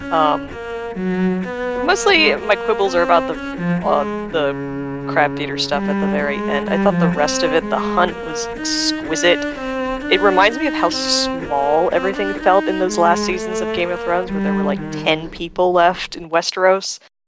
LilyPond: \new Staff \with { instrumentName = "cello" } { \time 4/4 \tempo 4 = 126 cis'4 ais4 fis4 b4 | ais8 gis8 ais4 c'4 cis'8 f8 | gis4 cis2. | g4 gis4 g8 f8 c'4 |
gis4 ais4 dis'4 d'4 | c'4 d'4 dis'4 c'4 | ais4 c'8 d'8 dis'4 gis4 | a4 ais4 g4 dis4 | }